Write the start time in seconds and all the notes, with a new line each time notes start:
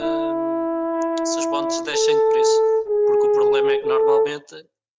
0.00 E4
1.91 A4
2.86 G#4
3.83 A4